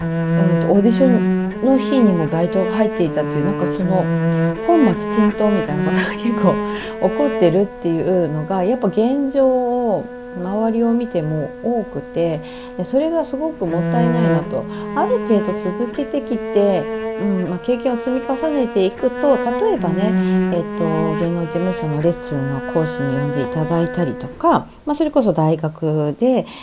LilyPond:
\new Staff \with { instrumentName = "cello" } { \time 4/4 \tempo 4 = 79 e4 fis4 gis4 a4 | d4 e4 a8 gis8 a8 fis8 | gis4 a4 b2~ | b1~ |
b2 e4 gis4~ | gis4 a2 ais4~ | ais4 b4 fis4 gis4 | ais4 b2. | }